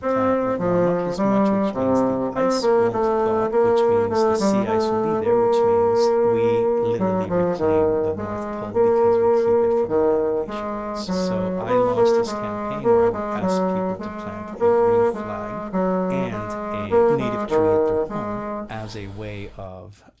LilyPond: \new Staff \with { instrumentName = "bassoon" } { \time 4/4 \tempo 4 = 103 c'4 f4 g4 c4 | c'8 ais8 a4 ais4 a8 g8 | a4 ais2. | fis8 f8 dis4 gis4 ais4~ |
ais4 dis4 gis4 fis4 | b8 ais8 gis4 ais8 gis8 fis4 | gis4 ais4 gis4 fis4 | gis4 ais8 gis8 dis4 gis4 | }